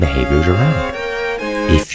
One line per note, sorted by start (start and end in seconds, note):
0.00 0.46 C#4
0.00 0.93 G#4
0.00 1.37 C#5
0.00 0.93 F5
0.49 0.94 C4
0.93 1.40 A#3
0.93 1.39 A#4
0.93 1.38 G5
1.37 1.83 G#3
1.37 1.83 D#4
1.37 1.83 C5
1.37 1.83 G#5